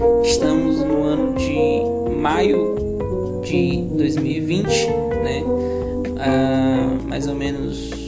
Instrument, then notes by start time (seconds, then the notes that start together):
tuba
0.00 A#3
0.39 C4
0.77 C#4
1.16 C4
1.54 A#3
2.32 G#3
3.09 F#3
3.51 F3
3.88 D#3
4.67 A#3
5.44 B3
6.25 C4